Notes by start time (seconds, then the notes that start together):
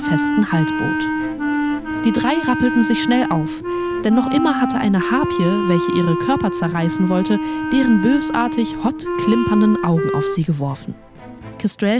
0.00 D4
0.46 D#4
1.35 D4
1.81 D#4
3.60 F4
4.05 C4
4.95 F4
6.77 D#4
9.02 F4
9.93 G4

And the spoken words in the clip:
festen Halt bot. Die drei rappelten sich schnell auf, denn noch immer hatte eine Harpie, welche ihre Körper zerreißen wollte, deren bösartig hot klimpernden Augen auf sie geworfen. Kestrel